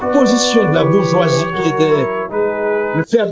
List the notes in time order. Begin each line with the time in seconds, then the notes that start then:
0.00 B3 F#4 B4 D5
0.75 E3 G4 C#5
1.52 F#3 F#4 A#4
1.90 E4
2.29 G#3 D#4 G#4 B4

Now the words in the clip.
position de la bourgeoisie qui était le fer